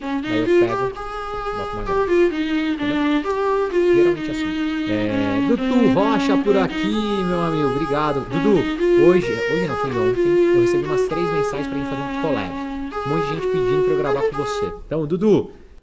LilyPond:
\new Staff \with { instrumentName = "viola" } { \time 4/4 \tempo 4 = 130 cis'8 dis'8 f'8 g'8 gis'2 | g'8 f'8 dis'4 d'4 g'4 | f'4 dis'2 cis'4 | c'4 cis'4 c'8 dis'8 gis'4~ |
gis'2 cis'8 dis'8 f'4 | ais'4 gis'8 fis'8 f'4. fis'8 | gis'4 cis'2. | gis'4 fis'4. gis'16 a'16 gis'4 | }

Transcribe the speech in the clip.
Daí eu pego, boto uma grana. Entendeu? Geralmente assim. É, Dudu Rocha por aqui, meu amigo. Obrigado. Dudu, hoje, hoje não, foi ontem. Eu recebi umas três mensagens pra gente fazer um collab. Um monte de gente pedindo pra eu gravar com você. Então, Dudu,